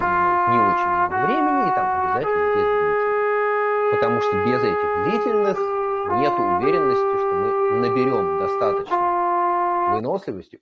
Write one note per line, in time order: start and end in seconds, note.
0.00 1.11 F4
1.11 2.22 F#4
2.23 5.54 G#4
5.54 6.09 G4
6.09 6.62 F4
6.62 8.84 G4
8.89 10.00 F4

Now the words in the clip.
занимают не очень много времени, и там обязательно есть длительные. Потому что без этих длительных нет уверенности, что мы наберем достаточно выносливости,